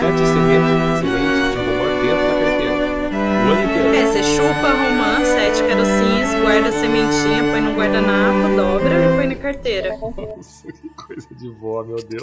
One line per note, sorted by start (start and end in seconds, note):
0.00 1.05 E3
0.00 1.01 B3
0.00 1.02 G4
0.00 1.04 E5
1.01 1.52 C#4
1.01 3.08 F#4
1.01 1.55 F#5
1.08 1.56 A#3
1.55 3.10 B3
1.55 3.62 D4
1.55 3.10 D5
3.10 3.62 G3
3.10 3.64 B4
3.10 4.15 E5
3.62 4.13 A3
3.62 4.12 C#4
3.62 5.17 A4
4.12 4.63 D3
4.12 6.19 D4
4.12 5.68 F#5
4.63 4.89 D4
4.94 5.16 C#4
5.16 5.42 B3
5.16 6.20 B4
5.44 5.69 A3
5.68 6.21 G3
5.68 6.71 E5
6.20 6.70 A3
6.20 6.72 C#4
6.20 7.75 A4
6.70 7.74 D3
6.70 8.78 D4
6.70 7.74 F#5
7.74 8.78 G3
7.74 9.30 G4
7.74 8.78 B4
8.78 9.31 E3
8.78 9.30 C4
8.78 9.29 C5